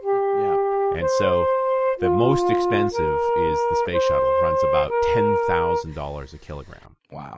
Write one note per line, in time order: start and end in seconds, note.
0.00 0.97 G4
0.99 1.96 C5
1.97 2.91 F4
2.91 3.88 A#4
3.91 4.87 C5
4.87 5.84 A#4